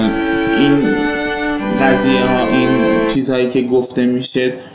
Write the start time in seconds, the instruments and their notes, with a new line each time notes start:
0.00 cello C#4, viola E4, violin A4 G5
0.80 cello D4, viola D4, violin F#5
1.59 cello G3, violin B4 G5
2.36 cello A3, viola E4, violin C5